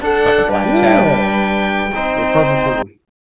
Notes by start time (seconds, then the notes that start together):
0.00 D4 A4 F#5
0.48 G3 B4 G5
1.94 C4 D#4 C5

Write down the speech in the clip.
like a black yeah, chow. the purple tongue.